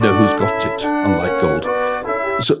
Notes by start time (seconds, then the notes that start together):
0.00 D4 F#4 A4 D5
0.39 C#4 E4 E5
0.79 D4 F#5
1.04 B4
1.22 A#3 C#4 C#5
1.61 B3 F#4 B4 D5
2.03 C#4 E4 A4 E5
2.22 G4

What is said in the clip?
know who's got it. Unlike gold. So,